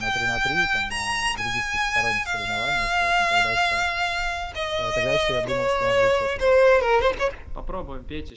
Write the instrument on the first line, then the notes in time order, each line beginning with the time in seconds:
violin
0.00 G5
0.90 A#5
1.37 G#5
2.25 F5
4.55 D#5
5.48 C#5
6.39 C5
6.81 A#4
7.01 C5
7.19 C#5